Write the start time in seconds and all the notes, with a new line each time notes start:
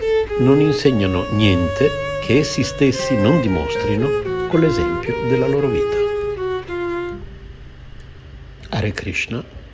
0.00 A4
0.28 G#4
0.83 C#5
2.93 C5
3.46 A#4
3.99 G#4
4.25 F#4
4.52 F4
5.05 A#4
5.57 G#4
6.36 F#4
6.68 F4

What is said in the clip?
non insegnano niente che essi stessi non dimostrino con l'esempio della loro vita. Hare Krishna